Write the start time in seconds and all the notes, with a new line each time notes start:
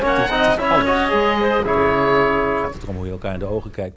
0.00 A#3 C#4 C#5
0.06 F#5
0.29 C4 D#4 D#5
0.57 C#4 E4 C#5 E5
0.85 F#4 D#5
1.09 G#3 G#4
1.40 C5
1.64 C#3 E4 G#4 C#5